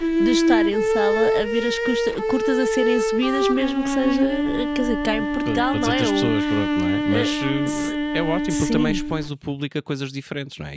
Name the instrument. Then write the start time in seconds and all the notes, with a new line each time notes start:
viola
0.00 E4
0.72 A4
1.43 A#4
2.18 A4
3.21 G4
3.58 C#4
4.28 D4